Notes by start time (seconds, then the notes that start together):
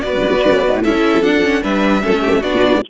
0.00 B3 F#4 B4 D5
0.82 C#4 E4 A4 E5
1.22 D4 F#5
1.43 C#4
1.61 G3 D4 B4 E5
2.01 A3 C#4 A4
2.20 G4
2.40 B3 D4 F#4 D5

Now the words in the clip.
ciudadanos que se adquiere los